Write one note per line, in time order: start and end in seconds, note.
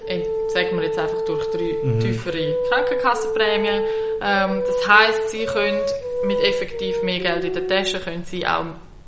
0.00 2.24 A4
2.25 3.11 B4
3.11 4.23 A4
4.24 4.33 B4
4.33 4.44 C#5
4.46 4.91 B4
4.91 5.35 A4
5.36 6.00 C#5
6.00 6.68 B4
6.70 7.15 A#4
7.16 8.05 F#4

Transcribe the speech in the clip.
äh, sagen wir jetzt einfach durch drei tiefere Krankenkassenprämien. Ähm, das heißt, sie können mit effektiv mehr Geld in der Tasche können sie auch